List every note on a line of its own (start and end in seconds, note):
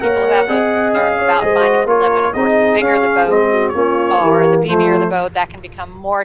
0.00 0.48 A#3
0.00 0.47 A#4
0.00 0.49 C#5
0.00 0.93 F#5
0.47 0.93 C4
0.47 1.60 G#4
0.47 1.18 D#5
0.93 1.40 C#4
0.93 1.40 F5
1.18 1.41 C#5
1.40 1.85 G#3
1.40 1.88 C5
1.40 1.86 D#5
1.60 1.83 F#4
1.85 2.31 A#3
1.85 2.33 F4
1.85 2.33 A#4
1.85 2.33 C#5
2.33 2.79 C4
2.33 2.81 D#4
2.33 3.49 G#4
2.33 2.79 D#5
2.79 3.26 C#4
2.79 3.27 C#4
2.79 3.27 F5
3.26 3.73 G#3
3.26 3.74 C4
3.26 3.68 D#5
3.50 3.73 F#4
3.68 4.21 A#3
3.68 4.20 C#4
3.68 4.20 F4
3.68 4.61 C#5
4.20 4.67 E3
4.20 4.67 A#3
4.20 4.64 G4
4.64 5.14 F3
4.64 5.14 A3
4.64 5.11 F4
4.64 5.15 C5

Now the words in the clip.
people who have those concerns about finding a slip. And of course, the bigger the boat or the beamier the boat, that can become more